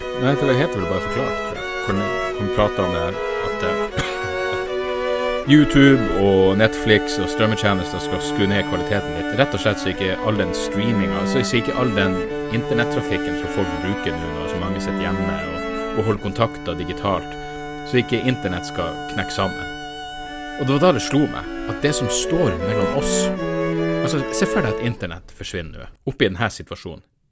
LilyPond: <<
  \new Staff \with { instrumentName = "violin" } { \time 4/4 \tempo 4 = 77 dis''4 e''4 fis''8 e''8 dis''4 | e''4 fis''4 d''4 e''4 | fis''1~ | fis''4.~ fis''16 e''2 fis''16~ |
fis''2~ fis''8. e''4~ e''16~ | e''8. fis''2.~ fis''16~ | fis''1~ | fis''4 e''8 d''8 cis''8 d''8 cis''4 | }
  \new Staff \with { instrumentName = "violin" } { \time 4/4 b'2 cis''4 b'4~ | b'4 cis''4 b'4 a'4~ | a'1~ | a'8. b'2 a'4~ a'16~ |
a'4.~ a'16 b'2 a'16~ | a'1~ | a'1 | d''8 cis''8 b'8 a'8 gis'4 a'4 | }
  \new Staff \with { instrumentName = "viola" } { \time 4/4 fis'4 gis'4 fis'2 | gis'4 fis'2 e'4 | d'1~ | d'2~ d'8. cis'4 d'16~ |
d'2.~ d'8. cis'16~ | cis'8. d'2.~ d'16~ | d'2.~ d'8 e'8 | fis'4 b4 e'2 | }
  \new Staff \with { instrumentName = "cello" } { \time 4/4 b4 gis4 ais4 b4 | ais8 gis8 ais4 b4 cis'4 | d'2 d4.~ d16 d'16~ | d'16 cis'8 b8 a8 g4 a4 d16~ |
d8. d'8 cis'8 b8 a8 g4 a16~ | a8. d2.~ d16~ | d2 d'4. cis'8 | b8 a8 gis8 fis8 e4 a4 | }
>>